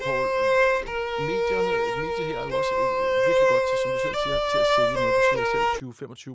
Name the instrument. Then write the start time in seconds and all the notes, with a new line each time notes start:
violin
0.00 C5
0.86 A#4
2.50 C5
4.13 D5
4.95 C5
5.35 A#4